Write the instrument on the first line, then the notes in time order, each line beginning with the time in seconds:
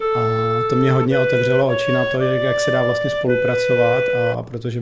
clarinet
0.00 A4
1.09 B4
1.66 C#5
2.18 D5
3.26 B4